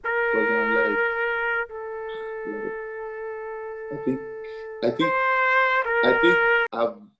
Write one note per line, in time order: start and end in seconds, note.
0.04 1.68 A#4
1.68 5.00 A4
5.00 5.83 C5
5.85 6.67 A#4